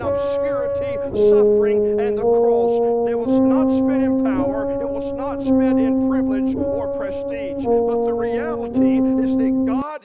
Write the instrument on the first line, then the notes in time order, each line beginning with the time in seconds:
tuba
0.01 C#4
1.12 G#3
2.20 A#3
3.25 C4
4.36 C#4
5.44 C4
6.57 C#4
7.64 A#3
8.74 C4